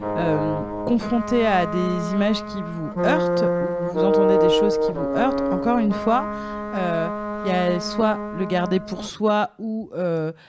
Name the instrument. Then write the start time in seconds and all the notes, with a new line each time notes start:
bassoon
0.00 G#2
1.00 G#3
2.95 F3
3.93 D#3
4.94 C#3
5.88 G#3